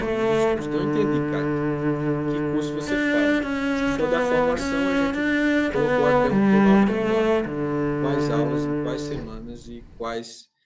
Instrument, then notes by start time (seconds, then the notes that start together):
cello
0.00 A3
0.58 D3
2.87 D4
3.42 C#4
3.99 B3
4.58 C#4
5.14 D4
5.74 B3
6.30 G3
6.87 A3
7.44 D3